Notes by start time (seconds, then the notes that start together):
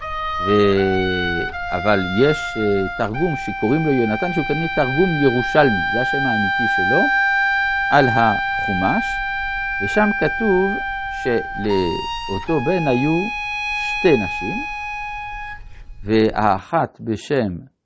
0.00 D#5
0.75 F#5
1.52 F5
3.13 G5
11.68 A#5
12.47 G#5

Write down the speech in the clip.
ו... אבל יש אה, תרגום שקוראים לו יונתן, שהוא כנראה תרגום ירושלמי, זה השם האמיתי שלו, על החומש, ושם כתוב שלאותו בן היו שתי נשים, והאחת בשם